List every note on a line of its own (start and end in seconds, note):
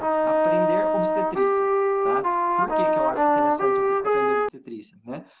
0.00 1.34 D#4
1.35 2.23 G4
2.23 2.68 F4
2.69 3.14 D#4
3.15 3.58 D4
3.58 4.03 G4
4.04 4.49 G#4